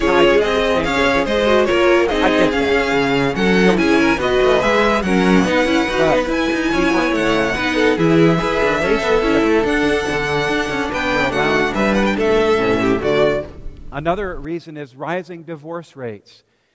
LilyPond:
<<
  \new Staff \with { instrumentName = "violin" } { \time 4/4 \tempo 4 = 143 cis''4 dis''4 f''4 dis''4 | cis''4 dis''4 f''2 | fis''4 gis''4 dis''4 e''4 | fis''2. gis''4~ |
gis''4 fis''2 e''4~ | e''2. fis''4~ | fis''2 g''4 fis''4 | e''8 fis''16 g''16 e''2 d''4 | }
  \new Staff \with { instrumentName = "violin" } { \time 4/4 gis'2 cis''4 c''4 | ais'4 gis'2. | a'4 gis'8 ais'8 b'2 | ais'4 b'2. |
cis''2 b'8 a'8 gis'4 | b'4 a'2.~ | a'2 b'4 fis'4 | b'4 a'4. g'8 fis'4 | }
  \new Staff \with { instrumentName = "viola" } { \time 4/4 f'4 gis'2~ gis'8 fis'8 | f'4 dis'4 cis'2~ | cis'8. dis'16 e'4 fis'4 gis'4 | cis'4 dis'8 e'8 fis'8 dis'8 e'4~ |
e'2 dis'4 e'4 | gis'4 a'4 e'4 d'4~ | d'1~ | d'2 cis'4 a4 | }
  \new Staff \with { instrumentName = "cello" } { \time 4/4 cis'4 c'4 cis'4 gis4 | ais4 c'4 cis'4 cis4 | fis4 cis'4 b8 a8 gis4 | fis4 b8 cis'8 dis'8 b8 e'8 dis'8 |
cis'8 b8 a4 b4 e4 | e'8 d'8 cis'8 b8 cis'8 a8 d'4 | d4 d'8 cis'8 b4 a4 | g4 a4 a,4 d4 | }
>>